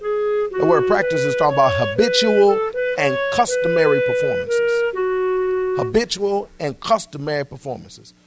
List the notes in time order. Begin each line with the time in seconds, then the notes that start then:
0.00 G#4
0.50 F#4
0.98 B4
1.48 C#5
1.96 B4
2.46 A4
2.73 B4
2.96 C#5
3.47 B4
4.46 A#4
4.93 F#4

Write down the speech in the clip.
The word practice is talking about habitual and customary performances. Habitual and customary performances.